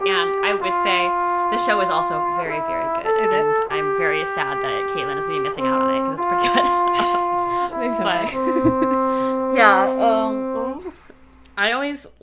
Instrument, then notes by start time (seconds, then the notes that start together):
trombone
0.00 G4
0.60 F4
2.48 E4
3.04 A4
3.70 G4
5.56 C4
6.17 F4
7.71 E4
8.31 C4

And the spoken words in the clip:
And I would say the show is also very very good. Is it? and I'm very sad that Caitlin is going to be missing out on it because it's pretty good. Maybe someday. Yeah, um, I always